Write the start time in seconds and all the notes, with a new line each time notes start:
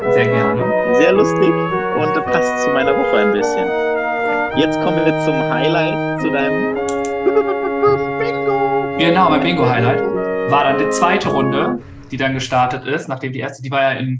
0.00 G#3 B3 B4 E5
0.29 C#4
0.57 F#3 D#4 D#5
0.86 B3
1.14 E3 G#4 C#5
1.69 F#3 F#4 A#4
2.25 B3 B4 D#5
2.79 A#3 G#4 F5
3.11 G#3
3.36 A#3 D4 A#4 F#5
3.66 D#4
3.96 F5
4.23 D4
4.50 D#3 D#4 G5
6.18 C4 G#4 D#5
6.73 C#4 F5
7.86 C#3
8.96 C#4
9.27 C4
9.56 A#3 A#4
9.84 G#3
10.11 F#3 D#5
10.66 G#3 C4 G#4
10.97 F#4
11.21 C#3 G#3 F4 C#5